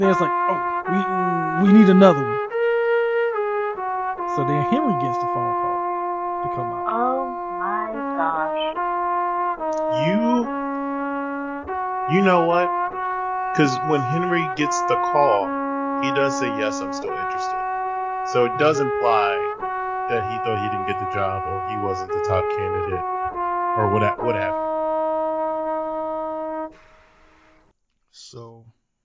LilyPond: \new Staff \with { instrumentName = "trombone" } { \time 4/4 \tempo 4 = 72 f'4 fis'4 gis'4 ais'4 | gis'8 fis'8 f'2.~ | f'4. cis'8 dis'8 f'4 dis'8~ | dis'8 cis'4. fis'4 f'8 fis'8~ |
fis'4. f'4 cis'4.~ | cis'8 fis'2 gis'4 fis'8~ | fis'2~ fis'8 gis'4 fis'8 | f'4 dis'2. | }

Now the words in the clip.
then it's like, oh, we we need another one. So then Henry gets the phone call to come out. Oh my gosh. you, you know what? Because when Henry gets the call, he does say yes, I'm still interested. So it does imply that he thought he didn't get the job or he wasn't the top candidate or what what have you. So,